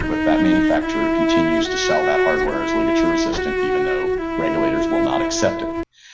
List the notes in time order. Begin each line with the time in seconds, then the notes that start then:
0.01 D#4
0.81 E4
1.64 F#4
2.49 E4
3.36 F#4
4.17 E4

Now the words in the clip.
with that manufacturer continues to sell that hardware as ligature resistant, even though regulators will not accept it.